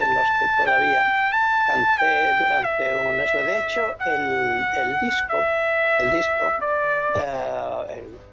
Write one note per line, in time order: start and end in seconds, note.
0.00 0.66 A5
0.66 1.32 G5
1.32 1.98 A5
1.98 2.63 G5
2.63 3.95 E5
3.99 5.28 F#5
5.28 6.60 E5
6.60 7.26 D5